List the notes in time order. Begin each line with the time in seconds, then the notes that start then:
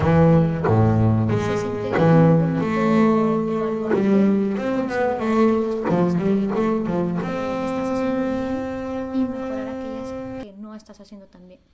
0.00 E3
0.66 A2
1.29 G#3
1.97 E3
2.61 A3
3.93 G3
4.57 C4
4.89 B3
5.19 A3
5.89 F3
6.18 G3
6.55 A3
6.86 F3
7.22 C4